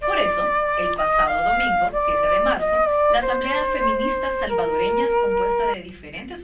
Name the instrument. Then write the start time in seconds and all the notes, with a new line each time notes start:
flute
0.01 D5
0.96 D#5
1.27 F5
1.92 D5
2.58 D#5
2.86 D5
3.21 C5
4.49 A#4